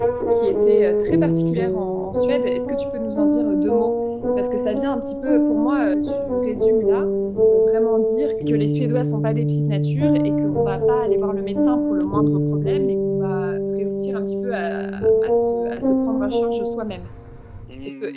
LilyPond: \new Staff \with { instrumentName = "tuba" } { \time 4/4 \tempo 4 = 114 b8 ais8 gis4 e4 fis4 | b4 cis'4 d'4 ais4 | b4 cis'4 d'4. cis'8 | b8 a8 g4 a2 |
d2. d'4 | ais8 a8 g4 d'4 d4 | g1~ | g8 a8 ais4 c'4 ais4 | }